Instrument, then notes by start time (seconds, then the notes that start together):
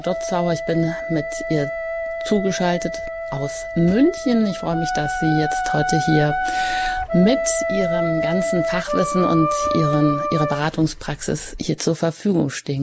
flute
0.00 E5
4.70 F#5
7.07 E5
8.86 D5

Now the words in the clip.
Dotzauer. Ich bin mit ihr zugeschaltet aus München. Ich freue mich, dass Sie jetzt heute hier mit Ihrem ganzen Fachwissen und Ihren, Ihrer Beratungspraxis hier zur Verfügung stehen.